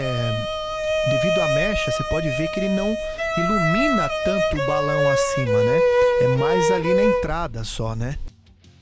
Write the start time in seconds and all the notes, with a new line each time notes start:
0.00 D#5
3.18 E5
4.08 D#5
4.56 C#5
5.46 B4
6.36 A#4
6.83 B4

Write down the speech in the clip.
é, devido à mecha, você pode ver que ele não ilumina tanto o balão acima, né? É mais ali na entrada só, né?